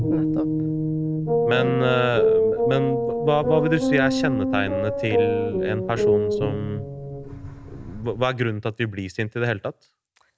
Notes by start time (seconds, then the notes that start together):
0.00 D#3
1.26 A#3
2.14 A3
2.56 A#3
3.43 B3
3.79 C4
4.67 C#4
5.11 A#3
5.51 F#3
5.97 G#3
6.40 C#3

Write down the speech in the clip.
nettopp. Men, Mm. eh, men hva, hva vil du si er kjennetegnene til en person som Hva er grunnen til at vi blir sinte i det hele tatt?